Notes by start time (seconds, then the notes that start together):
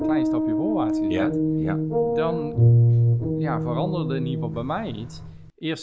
0.00 D#4
1.27 D#3
1.90 A#3
2.56 A#2
3.21 D#3